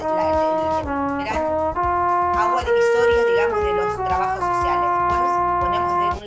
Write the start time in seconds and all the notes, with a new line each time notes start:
0.00 D#4
0.84 C#4
1.33 D#4
1.75 F4
2.65 A#4
3.51 G#4
3.96 F#4
4.40 F4